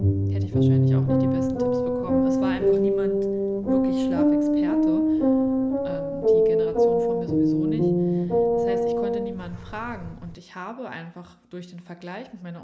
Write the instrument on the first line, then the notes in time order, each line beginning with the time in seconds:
tuba
0.00 G2
0.53 C3
1.07 C4
1.55 B3
2.08 C4
2.60 G3
3.66 C4
4.15 D4
4.67 D#4
5.20 C4
5.70 C#4
6.22 A3
6.75 A#3
7.28 D#3
7.78 F3
8.30 A#3